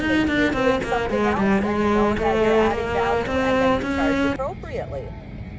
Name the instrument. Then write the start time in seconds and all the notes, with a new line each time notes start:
cello
0.00 D#4
0.27 D4
0.53 C4
0.83 A#3
1.09 G#3
1.37 G3
1.62 G#3
2.17 A3
2.71 A#3
3.26 C4
3.81 C#4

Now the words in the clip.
Maybe you're doing something else and you know that you're adding value and then you charge appropriately